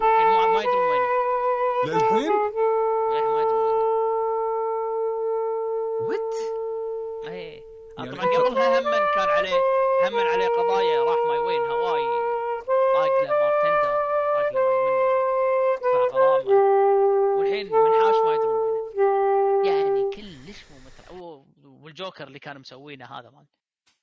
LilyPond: \new Staff \with { instrumentName = "saxophone" } { \time 4/4 \tempo 4 = 95 a'4 b'2 a'8 gis'8 | a'1~ | a'1~ | a'4 b'8 c''8 d''4 c''4 |
ais'1 | c''4 d''2 c''4~ | c''4 b'8 c''8 g'2 | a'2 g'2 | }